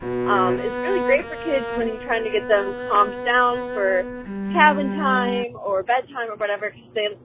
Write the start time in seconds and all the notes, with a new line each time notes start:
0.01 B2
0.57 B3
1.21 A#3
1.82 B3
4.25 G3